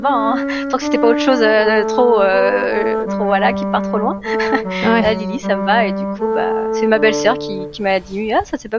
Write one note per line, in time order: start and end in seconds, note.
0.00 0.77 C#4
0.80 1.56 D4
1.56 2.29 A3
2.29 2.68 B3
2.69 3.05 A3
3.05 4.20 G3
4.23 4.62 A3
4.63 5.40 F#3
5.41 6.17 G3
6.17 6.92 A3
6.92 7.69 D3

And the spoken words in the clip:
va. Hein. Tant que c'était pas autre chose euh, trop, euh, trop voilà, qui part trop loin. Ouais. Lily, ça me va, et du coup, bah, c'est ma belle-sœur qui, qui m'a dit, ah ça c'est pas